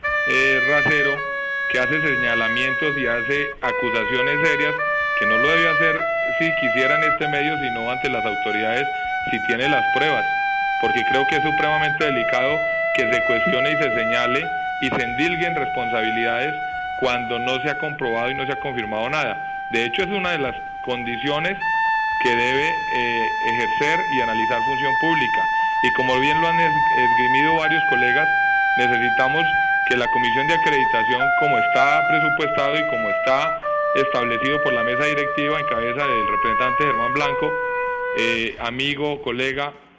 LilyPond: \new Staff \with { instrumentName = "trumpet" } { \time 4/4 \tempo 4 = 50 d''4 cis''2 b'4 | d''4 e''4 fis''2 | g''2 e''2 | fis''2. g''4~ |
g''2 a''2~ | a''2. g''4~ | g''4 a''4 f''4 e''4 | d''2 cis''4 b'4 | }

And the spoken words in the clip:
eh, Racero, que hace señalamientos y hace acusaciones serias que no lo debe hacer si quisiera en este medio, sino ante las autoridades si tiene las pruebas porque creo que es supremamente delicado que se cuestione y se señale y se endilguen responsabilidades cuando no se ha comprobado y no se ha confirmado nada. De hecho, es una de las condiciones que debe eh, ejercer y analizar función pública. Y como bien lo han esgrimido varios colegas, necesitamos que la comisión de acreditación, como está presupuestado y como está establecido por la mesa directiva en cabeza del representante Germán Blanco, eh, amigo, colega,